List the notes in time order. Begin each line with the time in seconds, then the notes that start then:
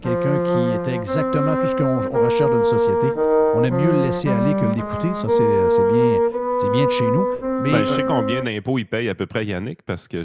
0.04 F3
1.05 C4
2.13 A#3
3.14 D#3
3.69 F3
4.24 G3
4.76 G#3
5.26 A#3
6.31 B3
7.40 C4